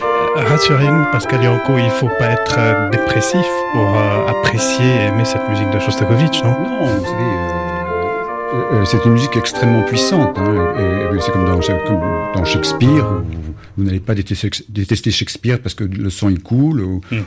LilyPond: <<
  \new Staff \with { instrumentName = "trumpet" } { \time 4/4 \tempo 4 = 145 d''4 e''4 f''4 g''4~ | g''4 a''4 f''4 g''4 | a''2 ais''4 g''4~ | g''1~ |
g''4 a''2 f''4 | d''2. g''4 | dis''8 d''8 c''8 d''8 dis''4 d''4 | dis''4 c''4 ais'4 gis'4 | }
  \new Staff \with { instrumentName = "horn" } { \time 4/4 ais'2 a'8 d''8 g'4 | c''4 e''4 d''4 c''4~ | c''4 d''2 c''4~ | c''1~ |
c''1 | ais'2. g'4~ | g'4 gis'4 ais'8 c''8 ais'4~ | ais'4 gis'4 g'4 dis'4 | }
  \new Staff \with { instrumentName = "trombone" } { \time 4/4 f'4 g'4 f'4 e'4~ | e'4 a'2 g'4 | f'2. e'4~ | e'1~ |
e'4 f'2.~ | f'2. d'4 | c'8 d'8 dis'8 f'8 g'4 f'4 | dis'2~ dis'8 cis'8 c'4 | }
  \new Staff \with { instrumentName = "tuba" } { \time 4/4 ais4 a8 g8 d'4 e'4 | c'4 cis'4 d'4 e'4 | f'4 d'4 g4 c'4~ | c'1~ |
c'4 f2 a4 | ais2. b4 | c'4 gis4 g8 gis8 ais8 gis8 | g8 dis8 gis4 dis4 gis,4 | }
>>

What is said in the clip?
Euh, Rassurez-nous, Pascal Yanko, il faut pas être euh, dépressif pour euh, apprécier et aimer cette musique de Shostakovich, non? Non, vous savez, euh, euh, c'est une musique extrêmement puissante. Hein, c'est comme dans, comme dans Shakespeare, où vous n'allez pas détester, Shakespeare parce que le sang il coule, ou, Mm.